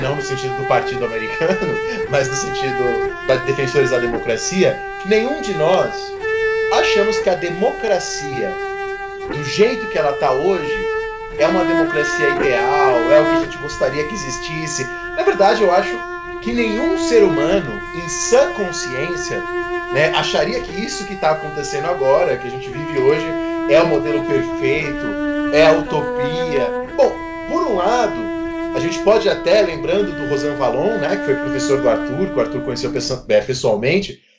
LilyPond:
\new Staff \with { instrumentName = "cello" } { \time 4/4 \tempo 4 = 58 g'4 a'4 g'4 f'4 | g'2 a'4 g'4~ | g'4 a'2 e'8 f'8 | g'8 e'8 f'2. |
e'4 f'2. | g'2 e'2 | d'4 b4 e'2~ | e'4 d'2. | }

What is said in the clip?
não no sentido do partido americano, mas no sentido da defensores da democracia, nenhum de nós achamos que a democracia, do jeito que ela está hoje, é uma democracia ideal, é o que a gente gostaria que existisse. Na verdade, eu acho que nenhum ser humano, em sã consciência, né, acharia que isso que está acontecendo agora, que a gente vive hoje, é o modelo perfeito, é a utopia. Bom, por um lado, a gente pode até, lembrando do Rosan Vallon, né, que foi professor do Arthur, que o Arthur conheceu é, pessoalmente,